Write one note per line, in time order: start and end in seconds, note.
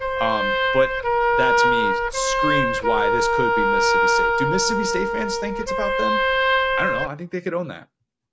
0.00 1.03 C5
1.03 2.10 A#4
2.13 2.82 C5
2.82 5.66 A#4
5.66 7.08 C5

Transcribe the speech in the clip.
Um, but that to me screams why this could be Mississippi State. Do Mississippi State fans think it's about them? I don't know. I think they could own that.